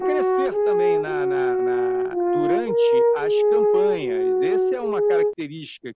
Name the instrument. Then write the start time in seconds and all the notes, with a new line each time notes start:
horn
0.00 F#4
0.51 G#4
1.06 F#4
2.11 F4
2.65 A#4
3.18 G#4
3.98 F#4
4.79 G#4